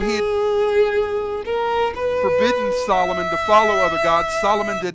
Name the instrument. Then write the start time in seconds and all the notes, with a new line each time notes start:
violin
0.00 G#4
1.45 A#4
1.95 B4
2.91 E5